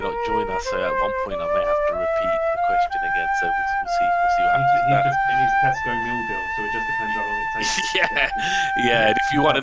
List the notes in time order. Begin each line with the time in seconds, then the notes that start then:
0.00 A#4
0.64 C5
1.30 D5
1.91 E5
2.55 F5
2.89 G5
3.85 F5
5.11 G5
5.73 A5
8.29 G5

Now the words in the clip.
not join us. So at one point, I may have to repeat the question again. So we'll we'll see we'll see what He, happens. he with that. just in his Tesco meal deal, so it just depends how long it takes. yeah, yeah. And if you want to